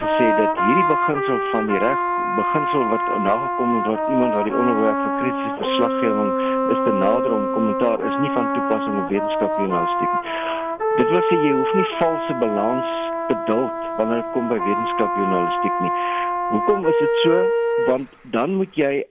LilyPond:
\new Staff \with { instrumentName = "trombone" } { \time 4/4 \tempo 4 = 107 dis'4 f'4 g'4 f'4~ | f'2. dis'4 | cis'2 c'2~ | c'2~ c'16 cis'4.~ cis'16~ |
cis'16 dis'4 f'4 e'4 a'8.~ | a'4~ a'16 e'2~ e'8.~ | e'2 f'2~ | f'2 ais'2 | }